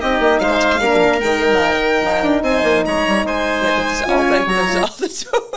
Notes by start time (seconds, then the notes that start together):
0.00 C4 D#4 G4 D#5
0.19 A#3
0.39 G#3 C5 F5
0.80 A#3 D4 A#4
1.20 D#3 D#4 G5
2.03 D#4
2.22 D4
2.42 C4 C5 G#5
2.63 A#3
2.85 G#3 C#5 A#5
3.07 G3
3.23 G#3 C5 G#5
4.04 C#4 F4 C#5
4.46 F#3 F#4 A#5
4.67 F4